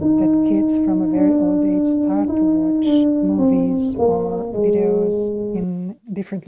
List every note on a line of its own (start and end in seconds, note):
0.00 1.13 D#4
1.14 2.27 D4
2.27 2.84 D#4
2.84 3.37 D4
3.37 3.94 C4
3.97 4.52 A#3
4.52 5.64 G#3